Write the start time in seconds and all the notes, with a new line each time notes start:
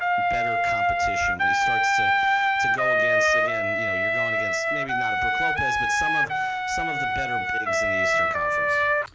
0.00 F5
1.39 G5
2.77 D#5
3.47 E5
4.88 F#5
5.56 G#5
6.29 F#5
7.65 E5
8.34 D5